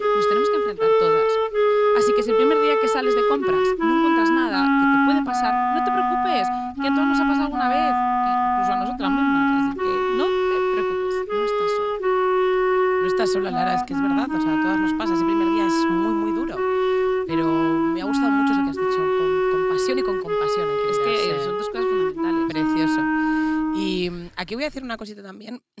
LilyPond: \new Staff \with { instrumentName = "clarinet" } { \time 4/4 \tempo 4 = 80 gis'4 a'4 gis'4 a'4 | gis'8 fis'8 e'4 cis'4 b4~ | b4 cis'4 b2 | cis'4 fis'2 gis'4 |
fis'2 b8 cis'8 dis'4 | e'2 fis'4 e'4 | cis'4 fis'2 gis'4~ | gis'4 fis'8 e'8 dis'2 | }